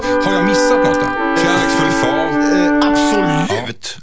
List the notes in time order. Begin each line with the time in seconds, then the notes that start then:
0.00 B3 D4 G4 B4
1.15 C#4 E4 A4
2.30 D4
2.89 F#4
3.19 C4